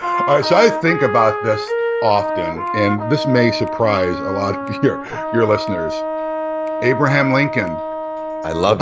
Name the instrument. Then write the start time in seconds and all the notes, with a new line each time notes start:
trombone
0.01 F4
0.42 D#4
0.87 G#4
1.67 A#4
2.14 D#4
2.56 F4
2.98 D#4
3.82 C#4
5.14 D#4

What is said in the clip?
All right, so I think about this often, and this may surprise a lot of your your listeners. Abraham Lincoln. I love